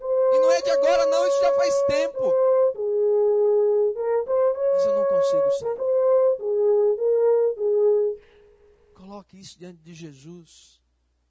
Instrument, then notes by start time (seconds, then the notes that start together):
horn
0.00 C5
0.60 C#5
2.13 C5
2.75 G#4
3.95 A#4
4.26 C5
4.55 C#5
5.61 A#4
5.78 C5
6.39 G#4
6.97 A#4
7.56 G#4